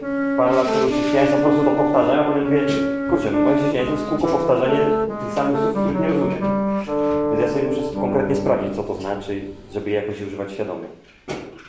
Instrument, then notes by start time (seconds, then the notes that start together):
bassoon
0.00 C#4
0.65 A3
0.88 D4
2.41 C#4
3.31 D4
3.76 G#3
4.21 E3
4.64 A3
5.07 G#3
5.51 A3
5.73 G3
5.92 F#3
6.40 G3
6.85 D3
7.93 G2